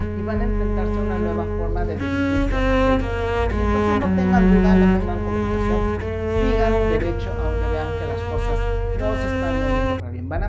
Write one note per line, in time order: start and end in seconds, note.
0.00 1.98 G#3
2.00 2.50 C#4
2.51 3.00 C4
3.00 3.50 A#3
3.50 4.00 G#3
4.03 5.00 F#3
5.00 6.00 G#3
6.00 7.00 A3
7.02 9.00 A#3
9.00 10.00 C4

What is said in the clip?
y van a enfrentarse a una nueva forma de dirigirse hacia el mundo. ¿ok? Entonces no tengan duda, no tengan complicación, sigan derecho aunque vean que las cosas no se están moviendo para bien, van a